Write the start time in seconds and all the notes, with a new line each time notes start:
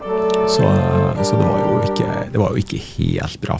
0.00 F#3 A3 A4 D5
0.58 C5
1.13 G3 D4 G4 A#4